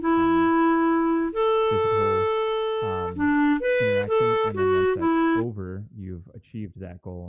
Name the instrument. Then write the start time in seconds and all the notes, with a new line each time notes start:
clarinet
0.00 E4
1.32 A4
3.15 D4
3.60 B4
4.07 A4
4.54 F#4
4.97 E4